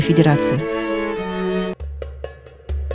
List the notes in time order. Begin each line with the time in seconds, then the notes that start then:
0.00 A2 C#4 E4 A4
0.28 D4 B4
0.56 A3 E4 A4 C#5
0.87 G#3
1.16 F#3 F#4 D#5